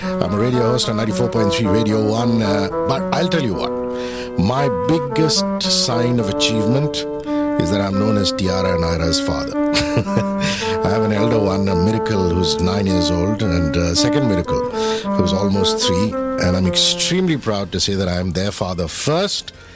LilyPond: \new Staff \with { instrumentName = "bassoon" } { \time 4/4 \tempo 4 = 112 fis8 gis8 a8 gis8 fis8 e8 d8 cis8 | b,8 d8 e8 fis4 b,4.~ | b,8 b4 a8 g8 fis8 e8 d8~ | d4. d'4~ d'16 c'4 b16~ |
b8. cis'4 d'4 g4 a16~ | a8. d4 a2~ a16 | d'4 cis'4 d'4 b8 a8 | g4 a8 b8 c'4 f4 | }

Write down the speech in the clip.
I'm a radio host on 94.3 Radio 1. Uh, but I'll tell you what, my biggest sign of achievement is that I'm known as Tiara and Ira's father. I have an elder one, a miracle who's nine years old, and a second miracle who's almost three. And I'm extremely proud to say that I am their father first